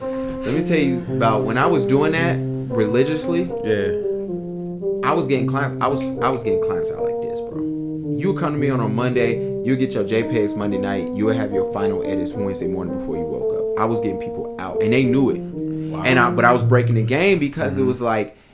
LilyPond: \new Staff \with { instrumentName = "tuba" } { \time 4/4 \tempo 4 = 112 c'4 f4 c4 g4 | c4 b4 c'8 ais8 gis8 g8 | f4 g4 c4 c'8 ais8 | a4 ais4 dis4 d4 |
c4 g2 dis'4 | b4 c'8 ais8 a8 d'8 b8 g8 | c'8 ais8 a4 ais4. a8 | g8 f8 dis4 f4 ais,4 | }